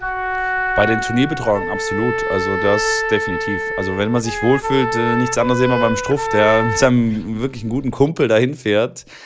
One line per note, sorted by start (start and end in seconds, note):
0.00 1.53 F#4
1.53 4.22 A4
4.23 4.62 G#4
4.62 5.37 A4
5.37 6.14 B4
6.15 6.92 A4